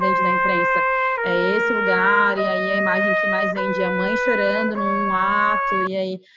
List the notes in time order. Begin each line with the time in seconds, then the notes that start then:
0.00 C5
1.17 A#4
2.36 D#5
3.56 B4
4.75 C#5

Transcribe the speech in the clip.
vende na imprensa é esse lugar, e aí a imagem que mais vende é a mãe chorando num ato, e aí